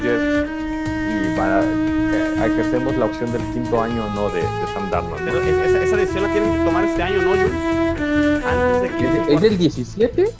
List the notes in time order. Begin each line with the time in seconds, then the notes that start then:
0.00 D4
0.46 D#4
3.75 G#4
5.15 F#4
6.07 E4
7.01 F#4
7.48 E4
7.97 D4
8.41 B3
8.90 E4